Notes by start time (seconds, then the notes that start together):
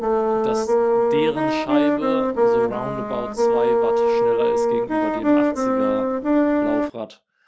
0.00 A3
0.66 A#3
1.34 D#4
1.67 D4
2.00 C4
2.35 A#3
2.69 G#3
3.35 A#3
4.88 D#4
5.22 D4
5.54 C4
6.23 D4